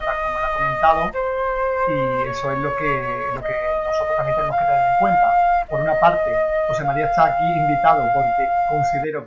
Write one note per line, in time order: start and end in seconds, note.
0.00 1.13 D#5
1.13 2.25 C5
2.25 3.38 C#5
3.40 4.50 D#5
4.50 5.63 F5
5.68 6.81 D#5
6.82 9.04 F5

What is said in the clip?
él, ha, como ha comentado, y eso es lo que, lo que nosotros también tenemos que tener en cuenta. Por una parte, José María está aquí invitado porque considero